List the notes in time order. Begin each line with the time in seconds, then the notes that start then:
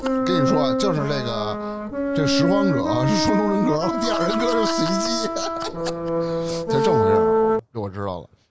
0.00 C4
0.95 G#3
1.90 C#4
2.83 D#4
3.79 E4
5.73 E3
6.66 A3